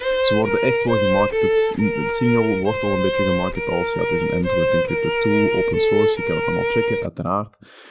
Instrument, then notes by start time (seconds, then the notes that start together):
violin
0.00 C5
0.43 A#4
0.87 C5
1.30 A4
1.77 A#4
2.64 C5
3.54 A#4
4.43 C5
4.87 A#4
5.73 A4
6.15 A#4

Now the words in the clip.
ze worden echt wel gemarket. Het Signal wordt al een beetje gemarket als ja, het is een end-to-end encrypted tool, open source, je kan het allemaal checken, uiteraard.